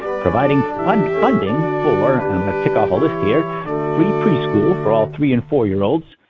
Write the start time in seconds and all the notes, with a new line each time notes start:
0.00 G3 B3 B4 D5
0.21 C#4
0.37 F#3 D4 A4
0.73 E3 G4 E5
1.11 A3 C#4
1.45 D3 D4 F#4 D5
2.18 G3 G4 B4
2.92 E3 E4 C#5
3.63 D3 A3 F#4 D5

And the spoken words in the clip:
providing fund funding for, and I'm going to tick off a list here, free preschool for all three and four year olds,